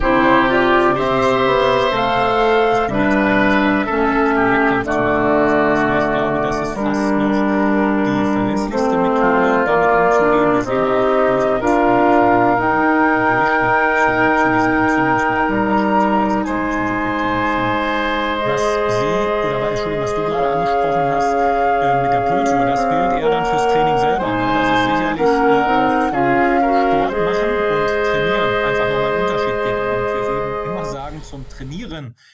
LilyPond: <<
  \new Staff \with { instrumentName = "flute" } { \time 4/4 \tempo 4 = 62 c''8 d''8 e''4 f''4 e''4~ | e''4 d''2 ais'4~ | ais'4 c''4 d''4 dis''4 | f''4 g''2. |
ais''4 gis''2 dis''4~ | dis''4 f''2. | fis''4 gis''4 fis''4 f''4 | dis''1 | }
  \new Staff \with { instrumentName = "oboe" } { \time 4/4 g'4 c''2 b'4 | a'8 g'8 fis'2 g'4~ | g'4. f'4. dis'4 | ais'1~ |
ais'4 c''2.~ | c''4 cis''2.~ | cis''4 c''4 ais'4 gis'8 ais'8 | c''1 | }
  \new Staff \with { instrumentName = "clarinet" } { \time 4/4 e'8 f'8 g'4 a'4 d'4 | cis'4 a2 d'4~ | d'4 c'4 ais8 d'8 g'4 | f'4 dis'2.~ |
dis'2. gis'4~ | gis'1 | ais'4 dis'4 cis'8 dis'8 f'8 fis'8 | gis'1 | }
  \new Staff \with { instrumentName = "bassoon" } { \time 4/4 c4 c'8 b8 a4 g4 | a4 d2 g4~ | g4 a4 ais4 c'4 | d'4 dis'2. |
g4 gis2.~ | gis4 cis2 cis'8 c'8 | ais4 gis4 ais8 c'8 cis'4 | gis1 | }
>>